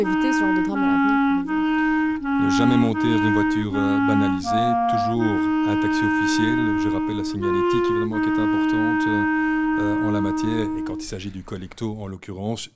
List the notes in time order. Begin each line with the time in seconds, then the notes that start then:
0.00 D#4
0.70 C#4
1.44 D#4
2.20 C#4
2.90 D#4
3.70 C#4
4.41 A#3
5.15 D#4
7.38 F4
8.08 D#4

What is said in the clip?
éviter ce genre de drame à l'avenir, par exemple? Ne jamais monter dans une voiture euh, banalisée, toujours un taxi officiel. Je rappelle la signalétique, évidemment, qui est importante euh, en la matière. Et quand il s'agit du collecto, en l'occurrence,